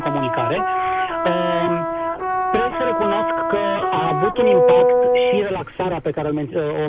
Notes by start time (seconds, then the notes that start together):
0.00 E4
0.56 F#4
1.09 E4
2.18 F#4
2.71 E4
3.81 F#4
4.34 B3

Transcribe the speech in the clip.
comunicare. Uh, Trebuie să recunosc că a avut un impact și relaxarea pe care o, men- o